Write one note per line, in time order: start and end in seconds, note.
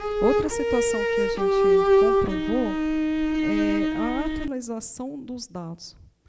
0.00 0.45 G#4
0.50 1.37 A#4
1.37 2.26 G4
2.27 4.48 D#4